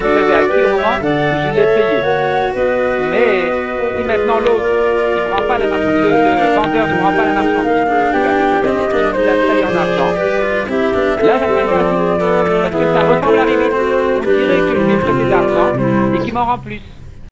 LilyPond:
<<
  \new Staff \with { instrumentName = "flute" } { \time 4/4 \tempo 4 = 118 d''4. e''8 fis''4 e''4 | fis''4 dis''2.~ | dis''4 d''2 dis''4 | f''4 g''2 f''4 |
g''4 dis''4 c''4 d''4~ | d''4 e''2 d''4~ | d''4 e''4 c''2 | b'4 c''4 d''4 c''4 | }
  \new Staff \with { instrumentName = "clarinet" } { \time 4/4 a'4 b'8 cis''8 d''4 cis''4~ | cis''4 b'2.~ | b'4 ais'2.~ | ais'2.~ ais'8 gis'8 |
g'2 c''2 | b'4 g'4 a'4. gis'8 | a'4 gis'4 e'4 fis'4 | g'4. f'4. e'4 | }
  \new Staff \with { instrumentName = "cello" } { \time 4/4 fis'4 g'4 a'2 | fis'1 | f'2. dis'4~ | dis'8 d'8 dis'2~ dis'8 d'8~ |
d'4 c'8 d'8 dis'4 gis'4 | g'8 f'8 e'8 d'8 c'2 | b8 a8 b4 a8 b8 c'4 | d'4 g8 c'4 b8 g4 | }
  \new Staff \with { instrumentName = "tuba" } { \time 4/4 d'4 g4 d4 a4 | ais4 b2~ b8 ais16 b16 | gis4 ais4. gis8 g8 dis8 | ais4 dis8 f8 g8 gis8 ais4 |
b4 c'8 ais8 gis8 g8 f4 | g4 c'8 b8 a8 g8 f4~ | f4 e4 a2 | g8 f8 e8 d16 c16 g4 c4 | }
>>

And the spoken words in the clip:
si je l'avais acquis au moment où je l'ai payé. Mais si maintenant l'autre, il me rend pas la marchandise, le, vendeur ne me rend pas la marchandise au fur et à mesure de l'année, il me la paye en argent, là, ça sera interdit parce que ça ressemble à ribit. On dirait que je lui ai prêté de l'argent et qu'il m'en rend plus